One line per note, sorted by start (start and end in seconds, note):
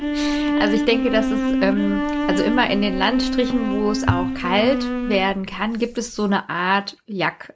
0.00 0.87 D4
0.87 1.76 C4
1.76 2.64 D4
2.65 4.41 C4
4.41 5.29 B3